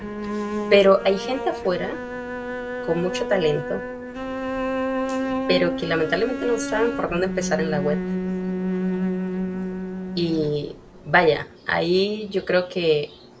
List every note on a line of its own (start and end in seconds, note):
0.00 0.81 G#3
0.81 1.64 A#3
1.66 4.15 B3
4.15 5.81 C4
5.81 7.06 C#4
7.09 10.42 F#3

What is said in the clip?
pero hay gente afuera con mucho talento, pero que lamentablemente no saben por dónde empezar en la web. Y vaya, ahí yo creo que